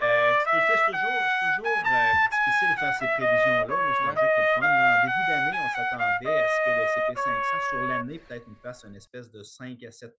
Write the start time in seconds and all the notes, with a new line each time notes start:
0.00 D5
0.45 E5
0.92 F#5
1.63 G#5
1.84 A5
2.31 G#5
2.77 F#5
3.00 E5
3.20 D#5
3.68 C#5
4.15 D#5
4.61 F5
5.07 F#5
5.52 G#5
5.74 F#5
5.98 F5
6.24 D#5
7.15 C#5